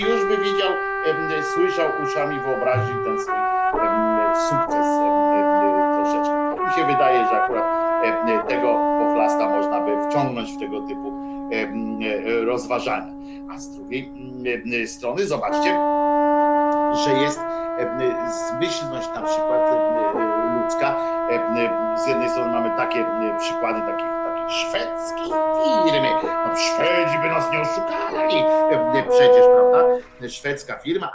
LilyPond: \new Staff \with { instrumentName = "trombone" } { \time 4/4 \tempo 4 = 64 g'2.~ g'8 fis'8 | e'4 d'2 fis'4 | e'4 d'2 cis'4~ | cis'1~ |
cis'8 d'2 e'4.~ | e'8 dis'4 e'2~ e'8~ | e'2. dis'4 | e'2 dis'4 b4 | }